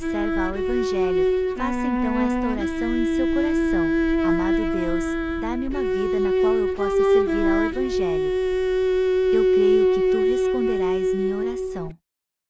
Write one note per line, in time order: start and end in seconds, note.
0.00 0.52 E4
0.55 1.56 F#4
1.56 2.58 B3
2.58 5.68 E4
5.72 6.75 F#4
6.77 7.26 G4
7.26 7.73 E4
7.73 11.86 F#4